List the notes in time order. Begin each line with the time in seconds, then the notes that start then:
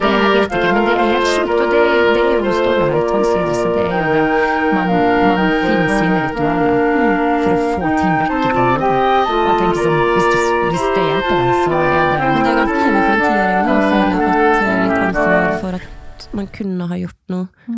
0.00 G3 G4 A#4 D5
0.48 A3 F4 C5 F5
0.73 A#4
0.97 C5
1.22 D#5
1.46 A#3 A#4 D5
2.42 A3 C5
2.90 A#3 A#4 D5
3.41 A#2
3.90 D#3 D#4 G5
4.87 A#2 D4 F5
5.35 D#3 D#4 G5
5.61 F3
5.86 G3
6.05 D#3
6.33 A#3 D4 F5
7.79 D#4 G5
8.28 C4 C5 A5
8.51 F4 D5
8.79 G4 D#5 G5
9.24 A3 F4 A5
9.75 A#3 D5 A#5
10.72 E4 G4 C5
11.21 F4 A5
11.68 B3 D5 G5
12.17 C4 E4 C5
12.44 A#4
12.66 C#4 A4 A5
12.92 G5
13.17 D4 F#5
13.66 G3 B4 E5
13.90 F#5
14.00 G5
14.11 A3 F#5
14.19 A4
14.63 A2 C#4 E5
14.88 G4
15.12 D3 A3 F#4 D5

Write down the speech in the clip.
Det, jeg vet ikke, men det er helt sjukt. Og det, det er jo, står jo her, tvangslidelse, det er jo det. Man, man finner sine ritualer for å få ting vekk fra hodet. Og jeg tenker sånn, hvis, du, hvis det hjelper deg, så er det Men det er ganske heavy for en tiåring da, å føle at eh, litt ansvar for at man kunne ha gjort noe.